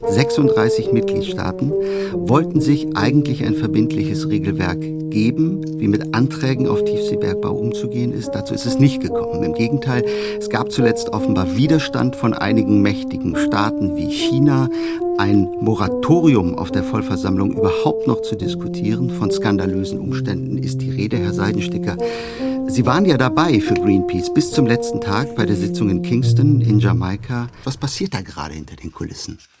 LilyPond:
\new Staff \with { instrumentName = "tuba" } { \time 4/4 \tempo 4 = 71 ais8 a8 g8 fis8 g8 f8 dis8 d8 | dis2.~ dis8. gis16~ | gis4.~ gis16 cis'8 c'8 ais4 gis16~ | gis8. ais8 c'8 cis'4 c'4 d'16~ |
d'8. e'4 f'4 b4 c'16~ | c'8. a4 f4 g4 c16~ | c4 f4 ais8 c'8 cis'8 dis'8 | f'4 ais4 f4 ais,4 | }